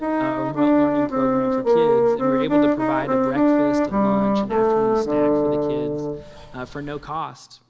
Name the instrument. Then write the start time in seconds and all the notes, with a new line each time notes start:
bassoon
0.00 D#4
0.54 D4
1.10 C4
1.64 A#3
2.18 C4
2.49 D4
2.77 D#4
3.06 C4
3.34 D4
3.90 G3
4.48 A3
5.04 D3